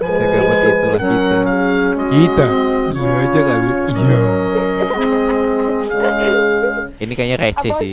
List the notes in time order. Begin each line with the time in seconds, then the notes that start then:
0.00 F3 G#3 B4 G#5
0.97 F#3 C#4 A#4 F#5
1.45 G#4 F5
1.95 G#3 F#4 D#5
2.45 C4
2.93 C#3 C#4 F4 C#5
3.94 F#3 A#4 D#5
4.90 G#3 C4 G#4
5.87 C#3 G#3 F5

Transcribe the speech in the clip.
segabut itulah kita. Kita. Lu aja kali iya. Ini kayaknya receh Apa sih?